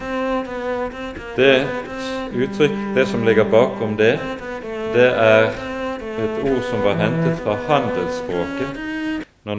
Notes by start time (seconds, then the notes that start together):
0.00 C4
0.45 B3
0.91 C4
1.17 A#3
1.39 A3
1.61 B3
1.86 C4
2.30 G3
4.15 C4
4.39 B3
4.62 A3
5.06 B3
5.56 C4
5.99 A3
6.49 B3
6.92 E3
7.38 B3
8.32 C#4
8.75 D#4